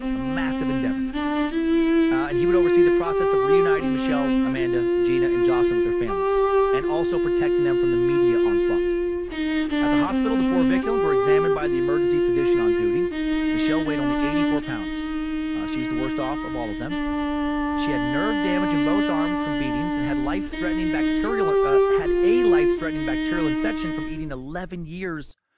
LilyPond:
\new Staff \with { instrumentName = "viola" } { \time 4/4 \tempo 4 = 79 c'4. d'8 e'4 f'4 | g'4 c'4 f'2 | g'4 f'2.~ | f'16 dis'8 d'8 c'4 g'4 f'8.~ |
f'4~ f'16 dis'4 d'4 dis'8.~ | dis'2~ dis'16 d'4.~ d'16~ | d'2. dis'4 | g'4 f'4 dis'2 | }